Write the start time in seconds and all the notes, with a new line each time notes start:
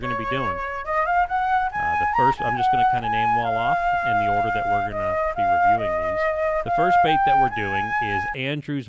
0.02 C#5
0.85 D#5
1.06 F5
1.27 F#5
1.71 G#5
2.13 A#5
2.37 G#5
2.56 F#5
3.02 G#5
3.44 F5
4.90 D#5
5.35 F5
5.77 D#5
6.65 F5
7.06 G5
7.50 G#5